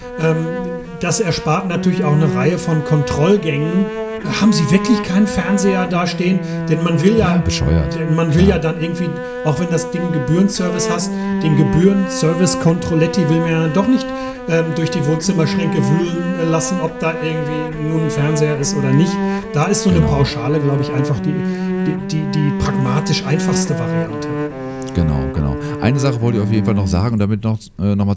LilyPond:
\new Staff \with { instrumentName = "cello" } { \time 4/4 \tempo 4 = 71 b4 ais4 fis4 b4 | a4 gis4 b4 e4~ | e2 b2~ | b8 a8 g4 c'4 b4 |
c'4 b4 g4 c'4 | b4 a4 g4 a4 | d4 fis4 g4. fis8 | e8 d8 c4 d4 g,4 | }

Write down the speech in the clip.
ähm, das erspart natürlich auch eine Reihe von Kontrollgängen haben Sie wirklich keinen Fernseher da stehen? Denn man will ja, ja bescheuert. Denn man will ja. ja dann irgendwie, auch wenn das Ding Gebührenservice hast, den Gebührenservice Controletti will man ja doch nicht ähm, durch die Wohnzimmerschränke wühlen lassen, ob da irgendwie nun ein Fernseher ist oder nicht. Da ist so genau. eine Pauschale, glaube ich, einfach die, die, die, die pragmatisch einfachste Variante. Genau, genau. Eine Sache wollte ich auf jeden Fall noch sagen und damit noch, äh, noch mal